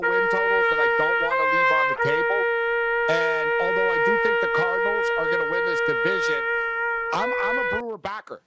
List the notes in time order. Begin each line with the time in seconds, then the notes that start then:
0.02 A#4
1.30 C5
1.98 A#4
7.18 B4